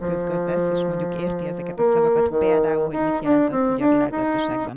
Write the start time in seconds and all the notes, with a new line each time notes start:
0.00 F3
1.76 A#3
2.29 D#3
2.93 D#4
3.23 D4
3.51 C4
3.79 D4
4.11 D#4